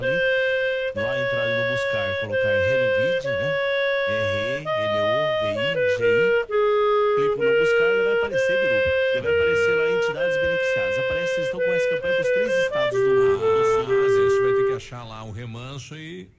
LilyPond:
\new Staff \with { instrumentName = "clarinet" } { \time 4/4 \tempo 4 = 130 c''2 cis''2~ | cis''4 c''2 cis''4~ | cis''2 dis''2 | cis''8 b'8 ais'4 gis'2 |
ais'2 c''2 | ais'2 c''2~ | c''4 b'4 c''8 b'8 c''8 d''8 | g'4 a'4 g'2 | }